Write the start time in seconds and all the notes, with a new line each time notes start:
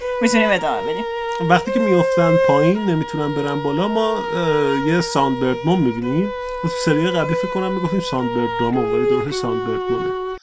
0.00 B4
0.57 A#4
1.65 C5
2.74 A#4
6.01 B4
8.18 A#4
8.73 G#4
9.30 F#4